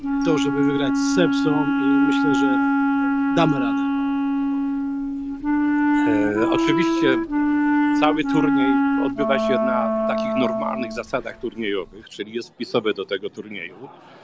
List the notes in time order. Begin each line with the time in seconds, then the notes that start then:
0.00 C#4
5.40 D4
6.32 E4
7.27 D4
8.20 C#4
9.14 A3